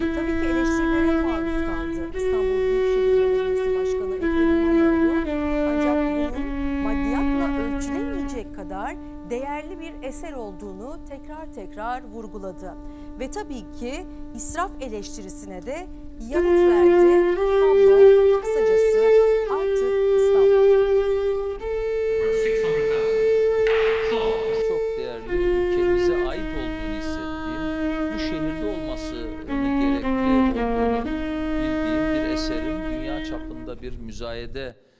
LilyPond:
\new Staff \with { instrumentName = "viola" } { \time 4/4 \tempo 4 = 57 e'2 fis'2 | e'4 d'4 cis'2 | d'1~ | d'2.~ d'8 f'8~ |
f'8 g'4 a'4 g'4.~ | g'8 a'2.~ a'8 | f'4 dis'2. | cis'8 c'8 ais8 dis'2~ dis'8 | }